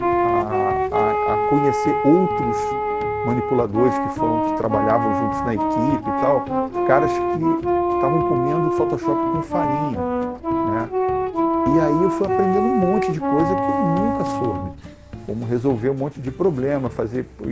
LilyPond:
\new Staff \with { instrumentName = "saxophone" } { \time 4/4 \tempo 4 = 130 f'4 fis'4 gis'2~ | gis'1 | cis'4 dis'4 cis'2 | dis'4 cis'4 c'8 f'4. |
e'8 f'2. e'8~ | e'8 d'4 b4 e'4 fis'8~ | fis'8 e'2 fis'4.~ | fis'8 cis'2.~ cis'8 | }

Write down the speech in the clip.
a, a, a conhecer outros manipuladores que foram que trabalhavam juntos na equipe e tal, caras que estavam comendo Photoshop com farinha, né? E aí eu fui aprendendo um monte de coisa que eu nunca soube como resolver um monte de problema, fazer